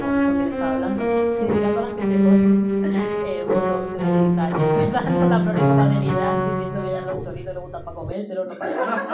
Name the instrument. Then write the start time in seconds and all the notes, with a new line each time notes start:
double bass
0.00 C#4
0.50 C4
0.98 A#3
1.51 G#3
2.01 G3
2.98 G#3
3.53 F#3
4.01 F3
4.58 D#3
5.07 F3
5.57 C#3
6.08 F#3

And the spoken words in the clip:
con, con quien estaba hablando, criticando a las que se ponen eh, eh, y tal, y empiezan con la flores como amabilidad diciendo que ya los cholitos le gustan para comérselo, no para